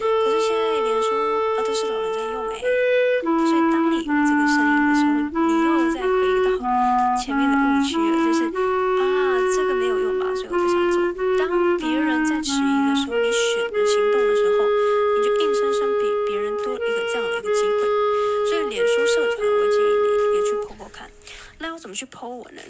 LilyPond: \new Staff \with { instrumentName = "clarinet" } { \time 4/4 \tempo 4 = 93 a'1 | b'4 e'4~ e'16 d'4.~ d'16~ | d'16 e'4 fis'4 b4 cis'8.~ | cis'16 e'4 fis'2~ fis'8.~ |
fis'16 f'4 fis'8 f'8 dis'4 cis'8.~ | cis'16 ais'4 gis'2~ gis'8.~ | gis'2 ais'4 gis'4~ | gis'4 ais'4 gis'2 | }